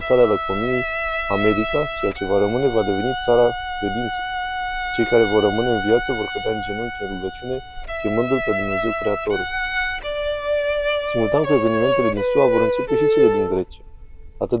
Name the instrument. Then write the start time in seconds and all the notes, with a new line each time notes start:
violin
0.00 E5
2.15 F#5
7.87 E5
9.29 F#5
10.03 D5
11.44 C#5
12.15 B4
12.86 A4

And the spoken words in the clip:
țara lăcomiei, America, ceea ce va rămâne, va deveni țara credinței. Cei care vor rămâne în viață vor cădea în genunchi în rugăciune, chemându-L pe Dumnezeu Creatorul. Simultan cu evenimentele din SUA vor începe și cele din Grecia. Atât